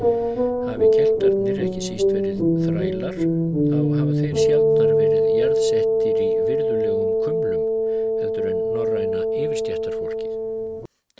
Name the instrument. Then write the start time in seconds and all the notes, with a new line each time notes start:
tuba
0.00 A#3
0.36 B3
0.78 A3
1.18 G3
1.59 F#3
1.97 G3
2.39 E3
2.77 F#3
3.16 E3
3.52 D3
4.32 A3